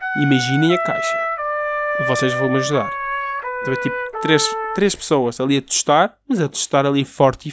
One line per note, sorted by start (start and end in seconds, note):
0.00 0.68 F#5
0.68 1.37 E5
1.37 2.72 D5
2.72 3.41 C#5
3.43 4.12 B4
4.13 4.82 A4